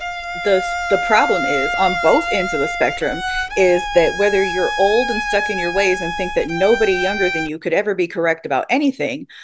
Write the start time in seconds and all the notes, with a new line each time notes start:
0.00 F5
3.00 F#5
3.50 G#5
6.48 G5